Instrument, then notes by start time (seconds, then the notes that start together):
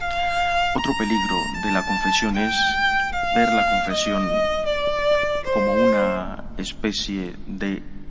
violin
0.00 F5
0.78 A#5
1.53 A5
2.34 G5
3.12 F5
3.89 D#5
4.65 D5
5.44 C5